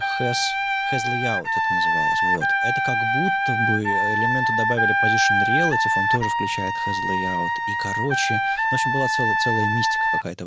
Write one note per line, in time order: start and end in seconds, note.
0.00 1.43 G5
1.44 2.39 A5
2.40 3.82 G5
3.83 4.76 A5
4.76 5.70 G5
5.70 6.18 A5
6.20 8.10 A#5
8.10 8.57 G5
8.57 10.22 A5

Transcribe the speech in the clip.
Has has layout это называлось, вот. Это как будто бы элементу добавили position relative, он тоже включает has layout. И, короче, ну, в общем, была целая, целая мистика какая-то